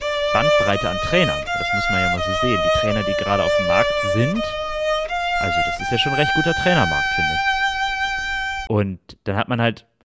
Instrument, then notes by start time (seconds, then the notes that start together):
violin
0.00 D5
0.72 D#5
1.46 F5
2.17 D#5
2.89 D5
4.35 D#5
5.08 F5
5.78 G5